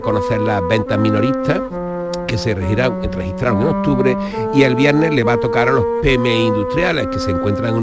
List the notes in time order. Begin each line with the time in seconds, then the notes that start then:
0.00 B3
0.85 C4
1.69 F3
2.60 F#3
3.45 G3
4.30 A3
5.21 A#3
6.04 B3
6.94 C4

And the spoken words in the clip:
conocer las ventas minoristas que se registraron, registraron en octubre y el viernes le va a tocar a los PMI industriales que se encuentran en un